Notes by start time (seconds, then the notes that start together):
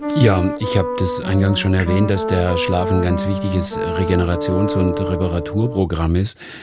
0.00 D4
0.60 B3
1.21 F#3
1.84 G3
2.13 A3
2.45 B3
2.76 A3
3.06 G3
3.69 A3
4.28 D3